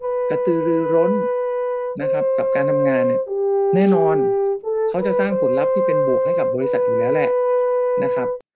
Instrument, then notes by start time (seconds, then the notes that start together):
horn
0.00 B4
2.00 C5
3.27 G4
4.63 A4
4.97 B4
5.28 C5
6.59 B4